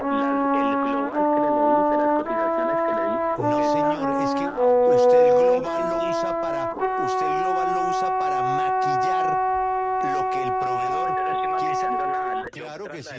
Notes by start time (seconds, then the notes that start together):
0.00 C#4
1.12 D4
2.25 E4
3.41 D4
3.97 C#4
4.53 B3
5.62 E4
6.79 F#4